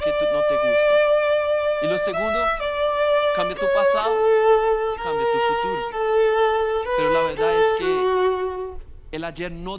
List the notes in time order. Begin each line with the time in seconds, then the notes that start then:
0.00 D5
2.13 E5
2.59 D5
3.57 C#5
4.02 A4
4.97 A#4
5.91 A4
6.85 B4
7.36 A4
7.81 F#4